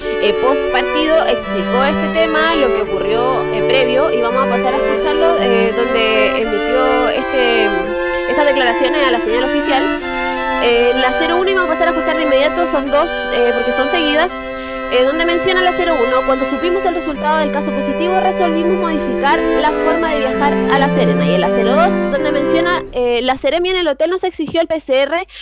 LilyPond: <<
  \new Staff \with { instrumentName = "violin" } { \time 4/4 \tempo 4 = 84 d''2 e''2 | d''1 | e''4 f''4 g''4 a''4~ | a''4 ais''4 a''4 g''4 |
e''2 g''2 | e''1 | d''2. e''4~ | e''4 d''2 c''4 | }
  \new Staff \with { instrumentName = "violin" } { \time 4/4 a'4 b'8 d''4. cis''4 | a'2 b'8 c''8 d''4 | c''4 d''4 c''2~ | c''4 d''8 e''8 f''8 e''8 d''4 |
c''2 d''2 | c''1 | b'2. a'8 gis'8 | a'2 g'8 f'8 e'4 | }
  \new Staff \with { instrumentName = "viola" } { \time 4/4 fis'2 b'4 a'8 g'8 | fis'2 g'2~ | g'4 a'4 g'4 f'4~ | f'2. g'4~ |
g'1~ | g'1~ | g'2~ g'8 f'8 e'8 d'8 | c'2 b4 g4 | }
  \new Staff \with { instrumentName = "cello" } { \time 4/4 d'8 cis'8 b8 a8 g4 a4 | d2 g8 a8 b8 g8 | c'4 d'4 e'4 f'4 | e'4 d'4 c'4 b4 |
c'2 b2 | c'1 | g2. c'8 b8 | a8 g8 f4 g4 c4 | }
>>